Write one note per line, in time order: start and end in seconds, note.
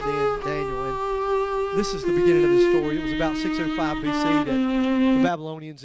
0.00 0.41 G#4
0.42 2.03 G4
2.03 2.82 F4
2.82 4.04 D#4
4.05 4.45 D4
4.46 5.27 C4